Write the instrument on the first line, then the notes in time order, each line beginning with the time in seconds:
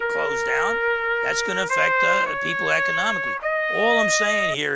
trumpet
0.00 A#4
1.69 C5
2.25 C#5
3.42 D#5